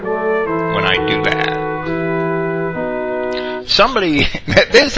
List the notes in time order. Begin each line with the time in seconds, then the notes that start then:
0.00 F#3 A3 A4 D5
0.45 E3 E4 C5
0.92 D#3 F#4 B4
1.83 E3 E4 G4
2.73 B3 D#4 F#4